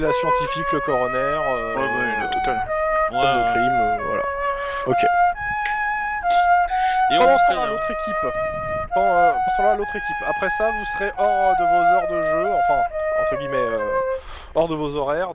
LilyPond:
\new Staff \with { instrumentName = "flute" } { \time 4/4 \tempo 4 = 135 b'4 cis''4 dis''2 | gis''4 fis''4 dis''4 f''4~ | f''4 cis''2 f''4 | gis''2 f''4 fis''4 |
f''4 dis''2. | f''4 fis''4 gis''2~ | gis''4 fis''4 f''4 dis''4 | f''4 dis''4 cis''4 c''4 | }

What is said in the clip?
la scientifique, le coroner. Euh, Ouais, ouais. Ouais, de ouais. crime, euh, voilà. Ok. Et on Pendant ce temps-là, l'autre équipe. Pendant, ce temps-là, l'autre équipe. Après ça, vous serez hors de vos heures de jeu, enfin, entre guillemets, euh, hors de vos horaires.